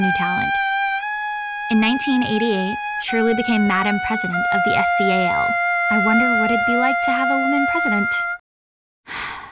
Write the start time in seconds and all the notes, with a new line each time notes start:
0.00 G5
1.00 G#5
3.06 F#5
4.32 F5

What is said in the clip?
new talent. In 1988, Shirley became Madam President of the SCAL. I wonder what it'd be like to have a woman president.